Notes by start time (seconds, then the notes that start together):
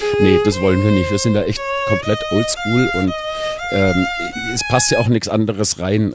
0.00 G#4
0.51 C5
1.55 C#5
2.02 D#5
2.56 F5
3.07 D#5
3.58 F5
4.32 F#5
4.58 G#5